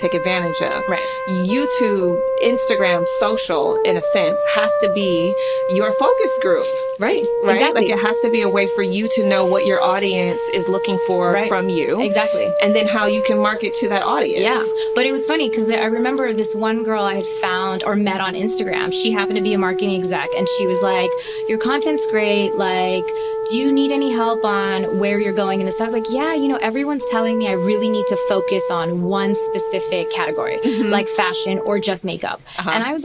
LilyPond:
\new Staff \with { instrumentName = "horn" } { \time 4/4 \tempo 4 = 60 c''4. b'8 c''4. a'8 | d''4 c''2 ais'4~ | ais'4 c''4 ais'2 | d''4 c''8 ais'8 a'2~ |
a'2~ a'16 fis'4.~ fis'16~ | fis'16 b'4 a'2~ a'8.~ | a'2. b'4~ | b'4 a'2. | }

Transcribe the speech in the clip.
take advantage of. Right. YouTube, Instagram, social, in a sense, has to be your focus group. Right. Right? Exactly. Like it has to be a way for you to know what your audience is looking for Right. from you. Exactly. And then how you can market to that audience. Yeah. But it was funny because I remember this one girl I had found or met on Instagram. She happened to be a marketing exec and she was like, Your content's great. Like, do you need any help on where you're going in this? I was like, Yeah, you know, everyone's telling me I really need to focus on one specific category, Mm-hmm. like fashion or just makeup. Uh-huh. And I was